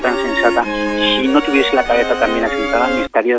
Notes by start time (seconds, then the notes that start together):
0.00 C#4 G4 C#5 A#5
0.36 F4
0.60 G#3 D#4 C5 G#5
1.22 A#3 A#4 C#5 F#5
1.85 C4 G#4 D#5
2.45 C#4 C#5 F5
2.77 C5